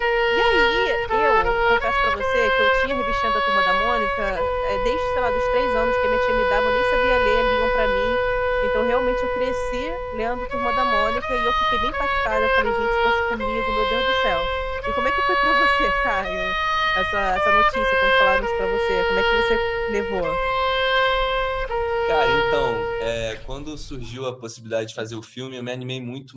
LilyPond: \new Staff \with { instrumentName = "oboe" } { \time 4/4 \tempo 4 = 83 ais'4. a'8 ais'8 cis''8 c''4 | cis''2 b'2~ | b'1~ | b'2~ b'8 cis''4 dis''8~ |
dis''8 cis''8 c''8 ais'4 c''4.~ | c''8 cis''2 dis''4. | d''8 c''4 ais'2~ ais'8 | c''2 ais'2 | }